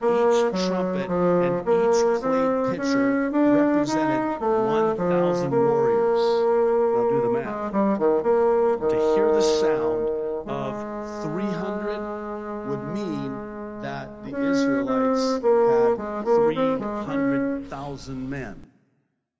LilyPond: \new Staff \with { instrumentName = "bassoon" } { \time 4/4 \tempo 4 = 109 ais4 fis4 f4 ais4 | c'4 cis'4 d'4 dis'4 | a4 f4 ais2~ | ais4. gis8 g8 dis8 ais4 |
dis2. gis4~ | gis1~ | gis2 cis'4 c'4 | ais4 gis8 ais8 c'8 gis8 cis'4 | }